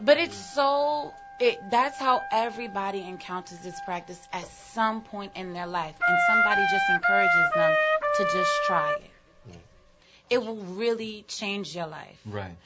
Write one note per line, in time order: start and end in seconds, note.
0.00 6.00 G5
6.00 6.50 F5
6.50 7.00 G5
7.02 7.51 F5
7.51 8.01 D#5
8.02 9.02 D5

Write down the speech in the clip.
but it's so it that's how everybody encounters this practice at some point in their life and somebody just encourages them to just try it it will really change your life Right.